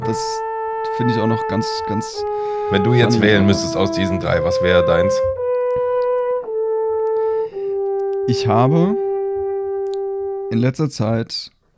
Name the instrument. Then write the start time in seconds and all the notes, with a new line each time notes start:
horn
0.00 A4
2.14 G#4
3.21 E4
4.30 C5
5.36 B4
6.43 A4
7.51 G4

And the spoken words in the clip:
Das finde ich auch noch ganz, ganz. Wenn du jetzt wählen müsstest aus diesen drei, was wäre deins? Ich habe in letzter Zeit